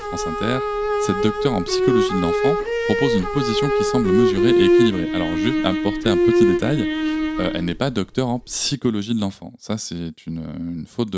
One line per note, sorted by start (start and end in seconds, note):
0.00 1.68 G#4
1.68 2.08 F#4
2.08 2.65 G#4
2.65 3.21 A#4
3.22 4.05 G#4
4.05 4.33 F#4
4.36 4.90 F4
4.90 6.03 D#4
6.04 6.60 F4
6.60 7.72 D#4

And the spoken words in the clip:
France Inter, cette docteure en psychologie de l'enfant propose une position qui semble mesurée et équilibrée. Alors je vais apporter un petit détail, euh, elle n'est pas docteure en psychologie de l'enfant, ça c'est une, une faute de